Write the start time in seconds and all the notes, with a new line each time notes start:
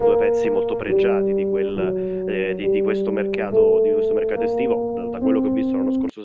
0.00 A#3
0.87 G3
1.76 F#3
2.61 G3
3.51 A3
4.35 A#3
5.21 C4